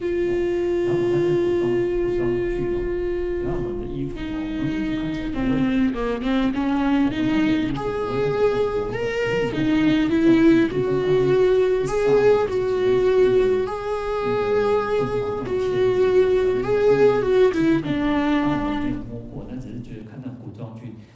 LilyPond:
\new Staff \with { instrumentName = "viola" } { \time 4/4 \tempo 4 = 101 f'1~ | f'2. dis'4~ | dis'4 c'4 ais8 c'8 cis'4 | dis'4 gis'2 ais'4 |
dis'4 e'4 fis'2 | gis'4 fis'2 gis'4~ | gis'2 fis'2 | gis'4 fis'8 e'8 d'2 | }